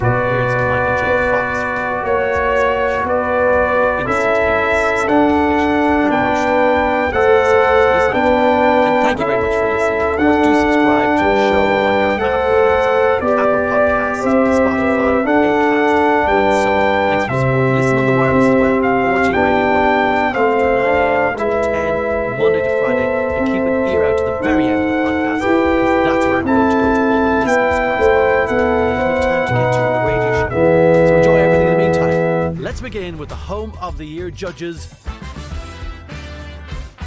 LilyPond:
<<
  \new Staff \with { instrumentName = "trumpet" } { \time 4/4 \tempo 4 = 59 d''2 cis''4 d''4 | e''4 fis''4 g''4 fis''4 | g''4 e''4 fis''4 g''4 | fis''4 d''4 e''4 fis''4 |
g''4 e''4. f''8 g''4 | f''4 e''2. | fis''4 g''4 a''4 g''4 | fis''2 e''2 | }
  \new Staff \with { instrumentName = "horn" } { \time 4/4 b'2 cis''4 b'4 | a'2 b'4 c''4 | b'4 a'2 b'4 | c''4 d''4 c''8 b'8 a'4 |
b'4 g'2. | c''4 b'4 c''2~ | c''4 b'4 a'4 b'8 c''8 | a'8 c''8 b'8 a'8 gis'2 | }
  \new Staff \with { instrumentName = "trombone" } { \time 4/4 fis'1 | e'4 d'2 a'4 | d'4 e'4 d'2 | a'4 g'2 d'4~ |
d'4 c'2 d'4 | c'8 d'8 e'4 a'2~ | a'4 g'4 e'2~ | e'4 dis'4 b2 | }
  \new Staff \with { instrumentName = "tuba" } { \time 4/4 b,4 b4 ais4 b4 | cis'4 d'4 b4 a4 | b4 cis'4 d'4 g4 | a4 b4 c'4 d'4 |
g4 c4 c'4 b4 | a4 gis4 a8 b8 c'8 a8 | dis'4 e'4 c'4 b8 a8 | b4 b,4 e2 | }
>>